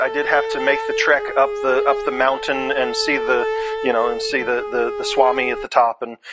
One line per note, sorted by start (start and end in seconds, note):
0.00 1.13 A4
1.16 2.26 G#4
2.26 4.53 A4
4.55 5.67 G#4